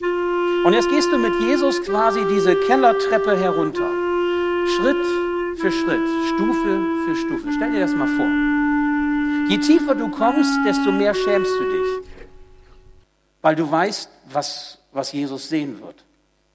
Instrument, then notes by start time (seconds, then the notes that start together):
clarinet
0.00 F4
1.85 G4
3.73 F4
5.56 E4
7.43 D4
10.16 C#4
11.09 F#4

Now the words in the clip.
Und jetzt gehst du mit Jesus quasi diese Kellertreppe herunter. Schritt für Schritt, Stufe für Stufe. Stell dir das mal vor. Je tiefer du kommst, desto mehr schämst du dich weil du weißt, was, was Jesus sehen wird.